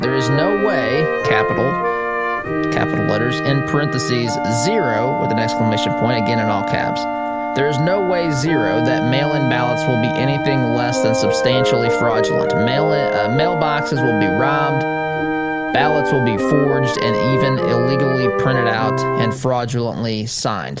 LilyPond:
<<
  \new Staff \with { instrumentName = "trumpet" } { \time 4/4 \tempo 4 = 99 dis''2. d''4 | dis''2. f''4~ | f''1~ | f''2 g''2~ |
g''2. f''4 | dis''8 f''2~ f''8 g''4~ | g''2. dis''8 d''8 | c''4 d''2 c''4 | }
  \new Staff \with { instrumentName = "horn" } { \time 4/4 ais'4 c''2 ais'4~ | ais'1~ | ais'1~ | ais'1~ |
ais'2 c''4. ais'8~ | ais'4 c''4 ais'2~ | ais'2 g'2 | c''2 b'4 g'4 | }
  \new Staff \with { instrumentName = "trombone" } { \time 4/4 g'2 f'2 | g'2. d'4~ | d'1~ | d'2 dis'2~ |
dis'2.~ dis'8 d'8 | dis'2 d'4 dis'4~ | dis'2 d'4 c'8 d'8 | dis'4 gis'4 g'8 f'8 e'4 | }
  \new Staff \with { instrumentName = "tuba" } { \time 4/4 dis'8 d'8 c'8 ais8 a8 f8 ais4 | dis2. ais4~ | ais1~ | ais2 dis2~ |
dis4 dis'8 d'8 c'8 ais8 gis8 ais8 | g4 gis4 ais4 dis4~ | dis4 dis'4 b4 c'8 ais8 | gis8 g8 f4 g4 c4 | }
>>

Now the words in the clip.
There is no way, capital, capital letters, in parentheses, zero with an exclamation point, again in all caps. There is no way, zero, that mail in ballots will be anything less than substantially fraudulent. Mail uh, mailboxes will be robbed, ballots will be forged, and even illegally printed out and fraudulently signed.